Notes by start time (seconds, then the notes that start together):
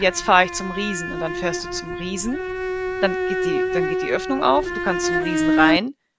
0.03 F4
2.33 F#4
4.65 F4
5.22 D#4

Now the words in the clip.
jetzt fahre ich zum Riesen. Und dann fährst du zum Riesen, dann geht die, dann geht die Öffnung auf, du kannst zum Riesen rein